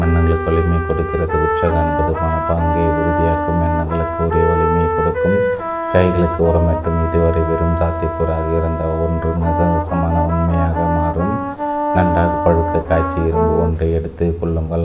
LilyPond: \new Staff \with { instrumentName = "trombone" } { \time 4/4 \tempo 4 = 140 g'2. a'4 | d'4 e'4 d'2~ | d'4 e'4 a'2 | b'4 e'2 dis'4 |
e'1~ | e'2 d'4 cis'8 d'8 | e'8 cis'8 d'4 cis'4 d'4~ | d'2 cis'4 a4 | }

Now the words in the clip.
எண்ணங்களுக்கு வலிமை கொடுக்கிறது. உற்சாகம் என்பது மனப்பாங்கை உறுதியாக்கும் எண்ணங்களுக்கு உரிய வலிமையை கொடுக்கும். கைகளுக்கு உரமற்றும் இதுவரை வெறும் சாத்தியக்கூறாக இருந்த ஒன்று நிசந்தசமான உண்மையாக மாறும். நன்றாக பழுக்க காய்ச்சி இரும்பு ஒன்றை எடுத்து கொள்ளுங்கள்.